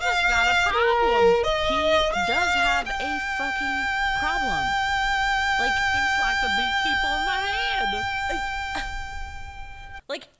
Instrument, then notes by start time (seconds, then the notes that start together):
violin
0.00 F5
0.72 A#4
1.43 D#5
2.12 F5
2.85 G5